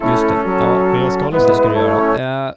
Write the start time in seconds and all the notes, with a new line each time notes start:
0.00 A3 C#4 E4 A4
0.44 F#3 F#4
1.31 G#3 B3 E4 B4
1.73 A3 C#5
1.97 C#4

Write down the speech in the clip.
Just det. Ja, Men jag ska lyssna. det ska du göra. Eh,